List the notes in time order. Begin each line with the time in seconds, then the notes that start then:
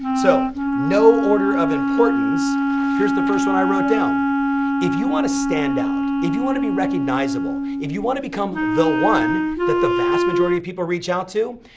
0.00 C4
0.52 C#4
8.53 D#4
9.56 F4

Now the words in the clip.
So, no order of importance. Here's the first one I wrote down if you want to stand out, if you want to be recognizable, if you want to become the one that the vast majority of people reach out to,